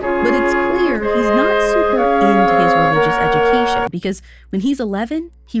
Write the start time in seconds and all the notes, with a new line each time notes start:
0.00 C#3 F4 G#4 C#5
0.98 G#3 G#4 C5 D#5
1.96 C#4 C#5 F5
2.45 C4
2.92 A#3 A#4 F#5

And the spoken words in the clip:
but it's clear he's not super into his religious education because when he's 11, he